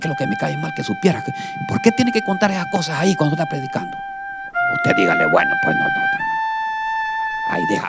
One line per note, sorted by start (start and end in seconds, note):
0.00 4.52 G5
4.54 5.36 F5
5.36 6.19 G5
6.19 7.83 A5